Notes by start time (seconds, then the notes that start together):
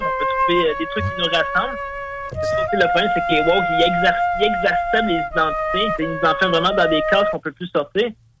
0.00 C5
0.65 C#5
2.33 D#5
2.67 F5
5.31 D#5
6.00 C#5
6.67 D#5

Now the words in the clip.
On peut trouver euh, des trucs qui nous rassemblent. C'est ça aussi le problème, c'est que les woke, ils, exacerbent les identités. Ils nous enferment vraiment dans des cases qu'on peut plus sortir.